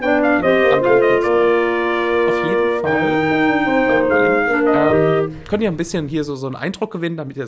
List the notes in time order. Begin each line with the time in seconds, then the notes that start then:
0.00 B3 D4 D5 G5
0.22 F5
0.41 C4 G4 C5 D#5
0.63 A#3
0.79 F4 F5
0.86 A3
1.01 D#5
1.22 A#3 A#4 D5
2.84 D#3 D#4 G5
3.30 D#4
3.48 D4
3.65 C4 C5
3.88 A#3
4.08 G#3 F5
4.47 A#3 D4 A#4
4.65 D#5
4.88 D#3 G4